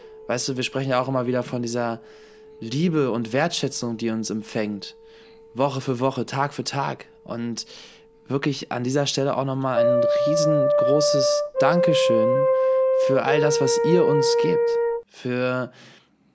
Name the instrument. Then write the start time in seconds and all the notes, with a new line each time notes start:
horn
0.00 A4
9.74 D5
11.54 C5
13.26 A#4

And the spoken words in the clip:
Weißt du, wir sprechen ja auch immer wieder von dieser Liebe und Wertschätzung, die uns empfängt. Woche für Woche, Tag für Tag. Und wirklich an dieser Stelle auch nochmal ein riesengroßes Dankeschön für all das, was ihr uns gebt. Für